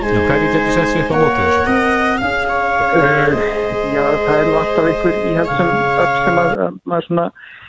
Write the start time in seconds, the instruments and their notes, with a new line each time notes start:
0.00 tuba G#3, viola D#4 C5, clarinet G#5
1.09 tuba A#3, viola A#4 C#5, clarinet F#5
1.65 tuba C4, viola D#5
2.17 tuba C#4, viola G#4 F5, clarinet F5
2.48 viola C#5
3.29 tuba G#3, viola C5, clarinet D#5
5.44 viola C#5, clarinet F5
5.50 tuba C#3